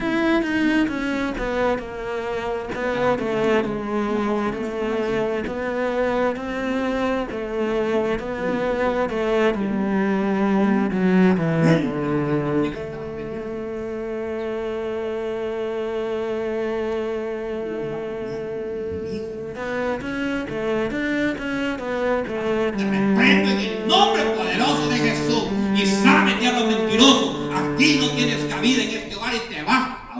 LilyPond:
\new Staff \with { instrumentName = "cello" } { \time 4/4 \tempo 4 = 66 e'8 dis'8 cis'8 b8 ais4 b8 a8 | gis4 a4 b4 c'4 | a4 b4 a8 g4. | fis8 e8 d4 a2~ |
a1~ | a4. b8 cis'8 a8 d'8 cis'8 | b8 a8 g4 a4 d4 | g4 a4 d2 | }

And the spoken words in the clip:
linda que el Señor te esté escuchando. Estaba escuchando hoy, la pastora me estaba diciendo, no, que me estaba pasando a la mañana, mira, tenía un pleito, era un, una, a ver lo que, con quién estaba peleando. No está peleando con el enemigo, todo el tiempo, Te reprendo en el nombre poderoso de Jesús y sabes ya lo mentiroso. Aquí no tienes cabida en este hogar y te vas a